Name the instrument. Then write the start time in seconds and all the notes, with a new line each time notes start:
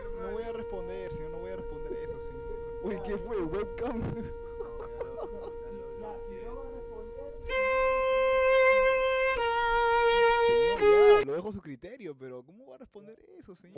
violin
0.00 A#4
7.49 C5
9.36 A#4
10.79 G#4